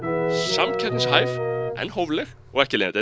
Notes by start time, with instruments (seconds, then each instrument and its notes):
0.00 tuba E3, trombone B3, horn G#4, trumpet E5
0.45 tuba F#3, trombone A#3, horn F#4
0.88 tuba B2, trombone B3, trumpet D#5
1.34 trombone A#3